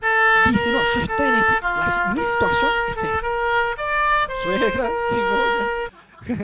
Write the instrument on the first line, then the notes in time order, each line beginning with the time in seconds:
oboe
0.02 A4
0.52 A#4
1.08 A4
1.61 F4
2.16 A#4
2.96 A4
3.22 A#4
3.77 D5
4.28 C5
4.82 A#4